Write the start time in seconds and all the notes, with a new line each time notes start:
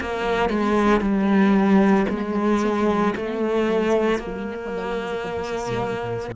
0.00 A#3
0.49 G#3
1.00 G3
2.09 G#3
3.16 A3
4.19 A#3